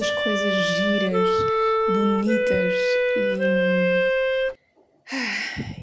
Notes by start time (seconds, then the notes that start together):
0.00 D5
1.11 A4
2.26 B4
3.38 C5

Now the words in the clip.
as coisas giras, bonitas e, ah,